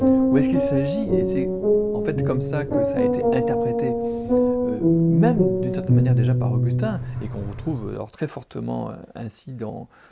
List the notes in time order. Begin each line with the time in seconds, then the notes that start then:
0.00 C4
0.53 C#4
1.09 F#3
1.62 G#3
2.16 C#3
2.71 C#4
2.96 B3
3.21 A#3
4.29 B3
4.80 E3
5.37 F#3
5.88 B2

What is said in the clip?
ou est-ce qu'il s'agit, et c'est en fait comme ça que ça a été interprété, même d'une certaine manière déjà par Augustin, et qu'on retrouve alors très fortement ainsi dans,